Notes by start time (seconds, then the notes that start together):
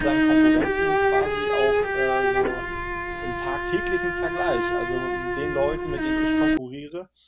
0.00 D#4
0.63 G4
1.23 G#4
1.83 G4
2.46 F4
5.97 D#4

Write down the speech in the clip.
seinen Konkurrenten quasi auch äh, so im tagtäglichen Vergleich. Also den Leuten, mit denen ich konkurriere,